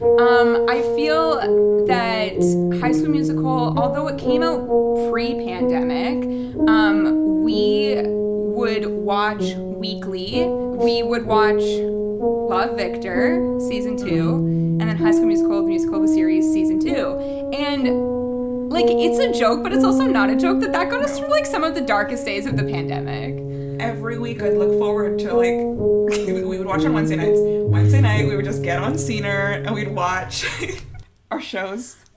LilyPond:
\new Staff \with { instrumentName = "tuba" } { \time 4/4 \tempo 4 = 64 ais4. gis8 fis8 f8 dis4 | cis'8 b8 ais4 b4 dis'4 | gis2 fis4 b8 ais8 | gis4 ais4 b4 e4 |
e'4 dis'4 cis'4 b4 | ais4 c'4 cis'2 | cis2 gis4 ais8 gis8 | fis8 dis8 gis8 gis,8 cis2 | }